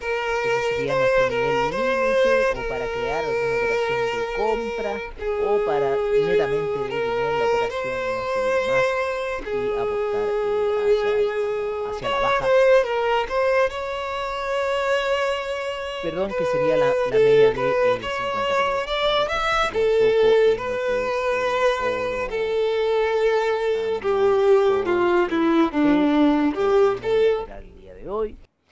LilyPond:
\new Staff \with { instrumentName = "violin" } { \time 4/4 \tempo 4 = 70 ais'4 c''8 ais'8 c''4 ais'4~ | ais'2 gis'2 | ais'4 c''2 gis'4~ | gis'2 cis''8 c''8 ais'8 c''8 |
cis''2. b'4 | a'8 b'8 cis''4 d''8 e''8 a'4 | b'2 a'2 | g'4 f'8 e'8 d'4 g'8 a'8 | }